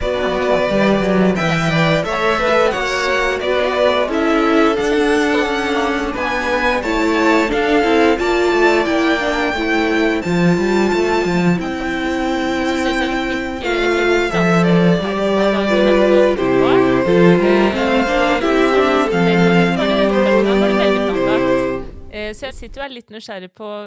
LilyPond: <<
  \new Staff \with { instrumentName = "violin" } { \time 4/4 \tempo 4 = 88 d''2 g''4 e''4 | fis''4 d''4 e''4 fis''4~ | fis''4 gis''4 a''4 f''4 | a''4 g''2 a''4~ |
a''4 g''2. | f''4 e''8 d''2~ d''8 | c''2 f''4 e''4 | f''4 d''8 c''8 d''4 c''4 | }
  \new Staff \with { instrumentName = "violin" } { \time 4/4 b'2 e''8 d''8 cis''8 b'8 | cis''4 b'4 a'2~ | a'4 b'4 cis''4 a'4 | d''2 c''2~ |
c''1~ | c''2. b'4 | g'4 a'8 ais'8 c''4 g'4 | a'4 g'2. | }
  \new Staff \with { instrumentName = "viola" } { \time 4/4 fis'4 g'4 b'4 a'4 | fis'2 e'4 d'4~ | d'2 e'4 d'8 e'8 | f'4 e'8 d'8 e'4 f'4~ |
f'4 e'2. | f'4 a'4 g'4 f'4 | e'4 f'4 c'8 d'8 e'8 d'8 | c'4. b16 a16 b4 e'4 | }
  \new Staff \with { instrumentName = "cello" } { \time 4/4 b4 g8 fis8 e4 a4 | ais4 b4 cis'4 d'4 | cis'4 b4 a4 d'8 c'8 | ais8 a8 ais4 a4 f8 g8 |
a8 f8 c'2. | a4 f4 g2 | c4 f8 g8 a8 ais8 c'4 | f4 g2 c4 | }
>>